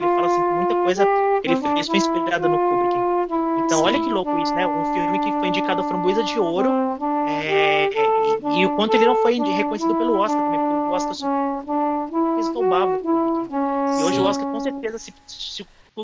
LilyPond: \new Staff \with { instrumentName = "saxophone" } { \time 4/4 \tempo 4 = 129 f'2 g'4 c'8 d'8 | e'4 f'2 e'4~ | e'4 d'2.~ | d'2 c'4 d'4 |
g'4 a'4 d'4 a'4 | d'4 e'4 d'2 | cis'4 d'4 e'4 fis'4 | e'4 cis'2. | }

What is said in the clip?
Ele fala assim que muita coisa que ele fez foi inspirada no Kubrick. Então, Sim. olha que louco isso, né? Um filme que foi indicado a Framboesa de Ouro é, e, e, o quanto ele não foi reconhecido pelo Oscar também, porque o Oscar super esnobava o Kubrick. E hoje Sim. o Oscar, com certeza, se, se o